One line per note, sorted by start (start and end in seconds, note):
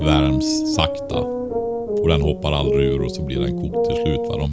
0.00 0.72 D#4
0.72 1.09 C#4
1.11 1.48 B3
1.49 1.86 A#3
1.86 2.21 G#3
2.21 2.58 F#3
2.61 2.97 G#3
2.97 3.34 F#3
3.34 3.71 F3
3.72 4.45 A#3